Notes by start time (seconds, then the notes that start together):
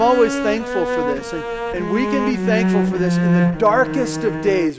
0.00 C#4
0.58 B3
1.17 A#3
1.76 G#3
2.33 F#3
2.97 F3
3.53 D#3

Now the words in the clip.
always thankful for this, and, and we can be thankful for this in the darkest of days.